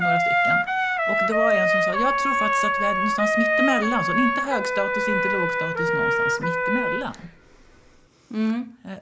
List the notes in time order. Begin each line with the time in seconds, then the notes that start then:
0.00 F5
0.66 F#5
0.98 E5
1.31 D#5
1.93 C#5
3.18 D#5
3.81 C#5
4.51 B4
5.75 A#4
6.42 B4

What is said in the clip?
några stycken. Och det var en som sa, jag tror faktiskt att vi är någonstans mittemellan. Så inte hög status, inte låg status, någonstans mittemellan. Eh,